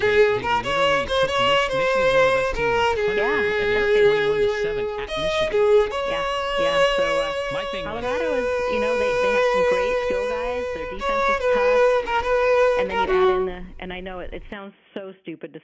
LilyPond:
\new Staff \with { instrumentName = "violin" } { \time 4/4 \tempo 4 = 142 gis'4 ais'8 cis''4 c''8 cis''4 | c''2 ais'4 gis'4~ | gis'1 | dis''4 gis'4 cis''2~ |
cis''2. b'4~ | b'1~ | b'2 cis''4 b'4~ | b'8 ais'8 b'4. ais'8 fis'4 | }